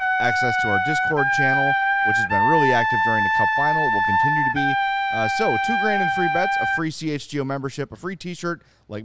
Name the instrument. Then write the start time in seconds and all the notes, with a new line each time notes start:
trumpet
0.00 F#5
1.16 G5
2.29 A5
4.55 G5